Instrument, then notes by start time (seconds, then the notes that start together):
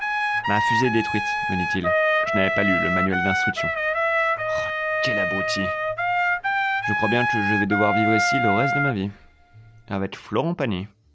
trumpet
0.00 G#5
0.43 A#5
0.83 G#5
1.83 D#5
2.25 E5
3.11 F#5
3.56 E5
3.75 D#5
3.94 E5
4.37 D#5
5.96 F5
6.43 G5
6.82 G#5
7.69 F5